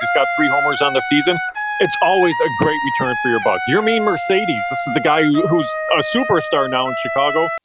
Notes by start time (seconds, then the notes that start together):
0.00 F5
0.74 F#5
1.54 G#5
2.30 A#5
3.04 G#5
3.42 F#5
3.81 F5
5.34 D#5
6.84 E5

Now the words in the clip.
He's got three homers on the season. It's always a great return for your buck. Yermin Mercedes, this is the guy who, who's a superstar now in Chicago.